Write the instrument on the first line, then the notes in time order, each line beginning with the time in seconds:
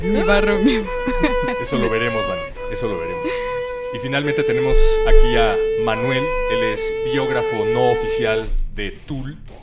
violin
0.02 A4
0.84 B4
1.66 C#5
2.55 B4
4.22 A4
5.90 B4
6.75 A4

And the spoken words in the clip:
Mi barro, mi... Eso lo veremos, Vania, eso lo veremos. Y finalmente tenemos aquí a Manuel, él es biógrafo no oficial de Tool.